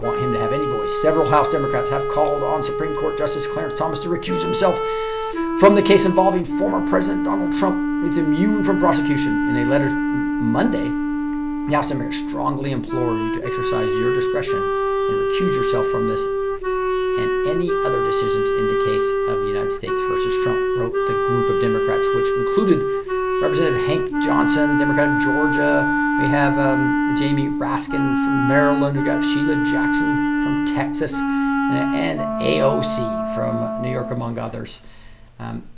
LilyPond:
\new Staff \with { instrumentName = "clarinet" } { \time 4/4 \tempo 4 = 56 gis'1 | a'4 e'4 d'2~ | d'1 | e'8 fis'4 g'2 fis'8~ |
fis'8 g'2 fis'4 g'8~ | g'4. fis'4 d'4.~ | d'2 cis'4 d'4~ | d'4 cis'4 a2 | }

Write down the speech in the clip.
want him to have any voice. Several House Democrats have called on Supreme Court Justice Clarence Thomas to recuse himself from the case involving former President Donald Trump. It's immune from prosecution. In a letter Monday, the House Democrats strongly implore you to exercise your discretion and recuse yourself from this and any other decisions in the case of United States versus Trump, wrote the group of Democrats, which included Representative Hank Johnson, Democrat of Georgia. We have um, Jamie Raskin from Maryland. We've got Sheila Jackson from Texas, and, and AOC from New York, among others. Um,